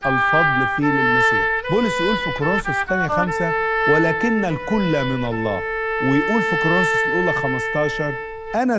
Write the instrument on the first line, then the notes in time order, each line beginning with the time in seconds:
oboe
0.01 G4
0.81 A4
1.63 B4
2.41 A4
2.64 G4
2.87 F#4
3.07 D4
3.26 A4
4.48 B4
5.30 A4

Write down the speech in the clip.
الفضل فيه للمسيح. بولس يقول في كورنثوس الثانية خمسة ولكن الكل من الله. ويقول في كورنثوس الأولى 15 أنا